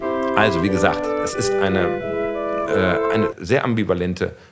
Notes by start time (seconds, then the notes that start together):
0.00 C4 E4 G4 C5
0.65 B3 D4 D5
1.01 A4
1.31 G3 G4 B4
1.67 F4
1.99 G#3 E4 E5
2.33 D5
2.67 A3 A4 C5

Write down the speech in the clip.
Also, wie gesagt, es ist eine, äh, eine sehr ambivalente